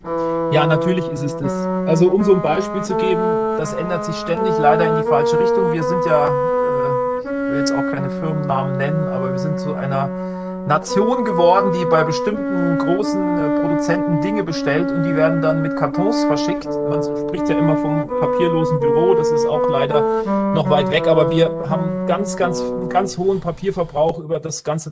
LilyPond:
\new Staff \with { instrumentName = "bassoon" } { \time 4/4 \tempo 4 = 83 e2 fis4 gis4 | a4 gis4 a4 ais4 | b2 cis'4 fis4~ | fis2. b4~ |
b4 cis'4 d'2 | cis'2 d'4 d4 | d'4 b4 ais4 b8 a8 | g8 fis8 e4 fis4 b,4 | }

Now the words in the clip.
Ja, natürlich ist es das. Also um so ein Beispiel zu geben, das ändert sich ständig leider in die falsche Richtung. Wir sind ja, äh, will jetzt auch keine Firmennamen nennen, aber wir sind zu einer Nation geworden, die bei bestimmten großen äh, Produzenten Dinge bestellt und die werden dann mit Kartons verschickt. Man spricht ja immer vom papierlosen Büro, das ist auch leider noch weit weg, aber wir haben ganz, ganz, einen ganz hohen Papierverbrauch über das ganze